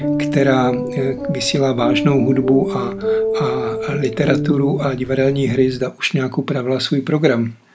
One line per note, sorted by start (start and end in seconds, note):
0.00 0.59 D4
0.59 1.17 B3
1.17 1.78 C#4
1.81 2.42 D4
2.42 3.01 G3
3.01 4.22 A3
4.23 4.83 D3